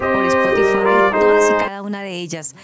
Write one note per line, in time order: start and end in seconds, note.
0.00 0.55 C4
0.00 0.83 G4
0.00 0.55 C5
0.00 0.85 D#5
0.55 1.12 G3
0.55 1.11 A#4
0.84 1.12 F4
0.84 1.13 D5
1.12 1.68 G#3
1.12 1.68 D#4
1.12 1.68 G#4
1.12 1.68 C5